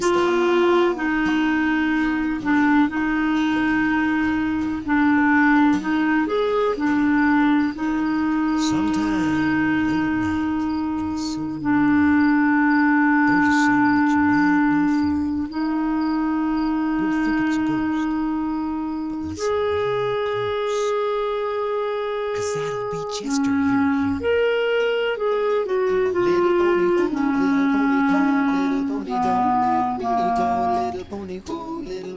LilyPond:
\new Staff \with { instrumentName = "clarinet" } { \time 4/4 \tempo 4 = 62 f'4 dis'4. d'8 dis'4~ | dis'4 d'4 dis'8 gis'8 d'4 | dis'1 | d'1 |
dis'1 | gis'1 | cis'4 ais'4 gis'8 fis'8 f'4 | cis'2 b4 ais4 | }